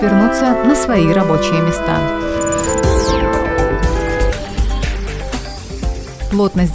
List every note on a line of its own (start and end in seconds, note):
0.00 0.88 C4
0.00 0.45 E4
0.00 0.43 G4
0.00 0.88 E5
0.45 0.88 F#4
0.45 0.87 A4
0.87 1.74 G3
0.87 1.32 G4
0.87 3.05 B4
0.87 1.75 D5
1.33 1.77 F4
1.74 2.61 G#3
1.74 4.38 E4
1.74 2.18 E5
2.21 2.64 D5
2.63 3.48 A3
2.63 3.47 C5
3.05 3.92 A4
3.47 4.35 E3
3.47 4.34 B4
3.92 4.36 G#4